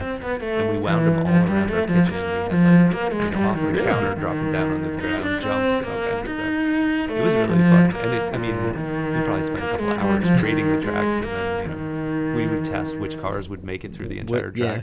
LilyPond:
\new Staff \with { instrumentName = "cello" } { \time 4/4 \tempo 4 = 144 c'8 b8 a4 e4 f8 g8 | a8 f8 ais4 f4 ais8 gis8 | g8 dis8 ais4 dis2 | dis'8 d'8 c'4 ais4 dis'4~ |
dis'4 a4 f4 ais4 | ais,4 dis2 ais8 gis8 | g8 f8 dis4 gis4 ais4 | dis1 | }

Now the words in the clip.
In. And we wound them all around our kitchen. We had like, you know, off of the Really? counter, dropping down on the ground, jumps and all kinds of stuff. It was really fun, and it. I mean, we probably spent a couple of hours creating the tracks, and then you know. We would test which cars would make it through the What- entire track yeah.